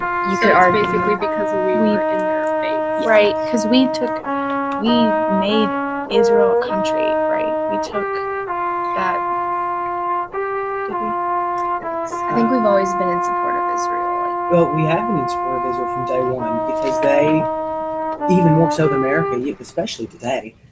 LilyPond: \new Staff \with { instrumentName = "trombone" } { \time 4/4 \tempo 4 = 99 f'2 dis'2~ | dis'2. cis'4 | dis'4 cis'4 ais4 dis'4~ | dis'4 g'4 f'2~ |
f'4 g'4 f'4. e'8 | f'1~ | f'2. dis'4~ | dis'2 d'4 g'4 | }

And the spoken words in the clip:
you so could it's argue basically because we, We- were in their face. right because we took we made israel a country right we took that did we I think, so. I think we've always been in support of Israel. Like Well, we have been in support of Israel from day one because they, even more so than America, especially today,